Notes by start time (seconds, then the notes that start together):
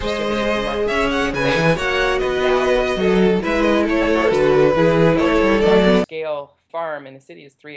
0.00 G#3 G#4 C5 D#5
0.87 C#4 C#5 E5
1.11 F#5
1.33 C#3 B4 G#5
1.55 E3
1.75 A#3 F#4 C#5 F#5
2.18 B3 B4 D#5
2.95 F#3 A4
3.40 G#3 E4 B4 E5
3.62 D#5
3.83 A3 A4 C#5
4.27 D3 F#4 B4
4.75 E3 E4 G#4
5.17 A3 A4 C#5
5.41 G3
5.60 F#3 A3 D5
5.85 B3